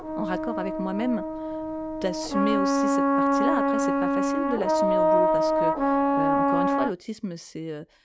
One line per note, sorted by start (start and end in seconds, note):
0.00 2.30 D#4
2.30 4.60 C#4
4.61 5.76 D#4
5.76 6.90 C#4